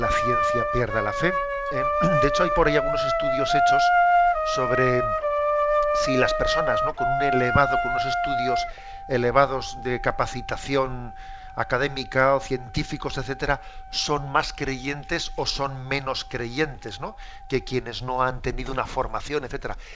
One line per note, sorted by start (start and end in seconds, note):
0.00 0.83 D5
0.89 1.73 C#5
1.73 2.60 D5
2.62 3.47 E5
3.47 4.33 F5
4.33 5.20 D#5
5.21 6.04 D5
6.04 6.91 D#5
6.96 8.70 F5
8.70 17.81 G5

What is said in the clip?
la ciencia pierda la fe. Eh, de hecho, hay por ahí algunos estudios hechos sobre si las personas, ¿no? Con un elevado, con unos estudios elevados de capacitación académica o científicos, etcétera, son más creyentes o son menos creyentes, ¿no? Que quienes no han tenido una formación, etcétera.